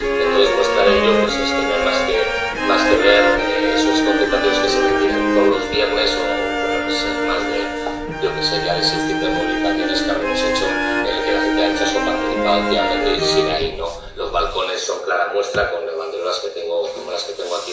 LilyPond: <<
  \new Staff \with { instrumentName = "violin" } { \time 4/4 \tempo 4 = 141 cis''2 dis''4 f''4~ | f''4 g''4 gis''4 f''4 | g''8 f''8 g''2.~ | g''4 f''2.~ |
f''2. g''4~ | g''1 | gis''2 g''2~ | g''4 f''2 dis''4 | }
  \new Staff \with { instrumentName = "violin" } { \time 4/4 gis'4 ais'8 cis''4 c''8 cis''4~ | cis''2 c''4 ais'4~ | ais'2 d''4 g'4 | c''4 ais'2.~ |
ais'1~ | ais'1 | c''4 ais'2. | c''2 ais'8 gis'8 g'4 | }
  \new Staff \with { instrumentName = "cello" } { \time 4/4 f'2 gis'2~ | gis'4 ais'4 dis'4 f'4 | dis'2 d'4 dis'4~ | dis'4 d'2.~ |
d'2. dis'4~ | dis'1~ | dis'4 f'4 dis'2~ | dis'2 d'4 ais4 | }
  \new Staff \with { instrumentName = "cello" } { \time 4/4 cis'8 c'8 ais4 gis4 cis'4 | c'4 ais4 c'4 d'4 | dis'4. d'8 c'8 b8 c'8 ais8 | gis4 ais2.~ |
ais2. dis4~ | dis2 dis'4 d'4 | c'4 d'4 dis'4. d'8 | c'8 ais8 gis4 ais4 dis4 | }
>>